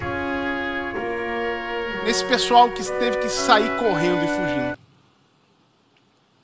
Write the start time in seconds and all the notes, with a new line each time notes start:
0.00 C#4 F4 G#4 C#5
0.94 A#3 A#4
1.91 F#3 F#4
2.85 B3 B4 D5
3.34 C#4 E5
3.81 D4 F#5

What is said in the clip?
nesse pessoal que teve que sair correndo e fugindo.